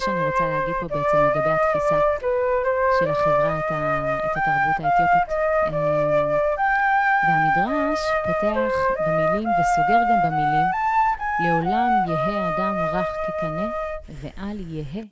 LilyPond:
\new Staff \with { instrumentName = "flute" } { \time 4/4 \tempo 4 = 137 c''2 d''4 dis''4 | d''4 b'4 c''4 d''4 | dis''2 g''4 f''4 | dis''4 d''2 g''4~ |
g''4. dis''2 c''8~ | c''8 dis''4 f''2 fis''8~ | fis''8 a''4 gis''4 fis''4 dis''8~ | dis''1 | }